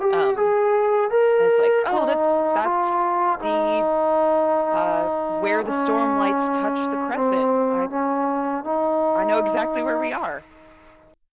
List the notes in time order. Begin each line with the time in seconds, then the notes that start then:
0.00 G4
0.36 G#4
1.10 A#4
1.91 D#4
2.64 F4
3.39 D#4
5.67 C#4
7.14 C4
7.89 C#4
8.64 D#4